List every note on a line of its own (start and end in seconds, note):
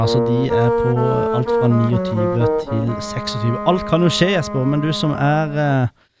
0.00 0.48 A#2
0.48 0.94 A#3
0.94 1.42 A3
1.45 1.68 A#3
1.68 1.90 G#3
1.90 2.14 F#3
2.14 2.38 F3
2.38 2.62 D#3
2.65 2.86 C#3
2.86 5.74 G#3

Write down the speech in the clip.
Altså de er på alt fra 29 til 26. Alt kan jo skje, Jesper, men du som er eh,